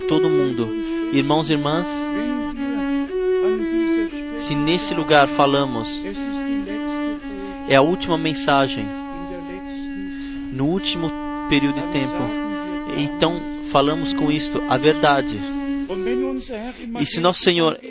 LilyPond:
\new Staff \with { instrumentName = "viola" } { \time 4/4 \tempo 4 = 117 fis'4 e'2 d'4~ | d'4 cis'4 fis'4 e'4 | d'1 | cis'4 d'4 cis'2~ |
cis'1~ | cis'4 d'2.~ | d'2. cis'4 | d'2 cis'4 fis'4 | }